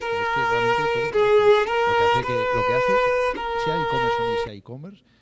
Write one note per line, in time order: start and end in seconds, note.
0.01 1.12 A#4
1.13 1.66 G#4
1.66 2.22 A#4
2.23 3.34 B4
3.35 4.46 A#4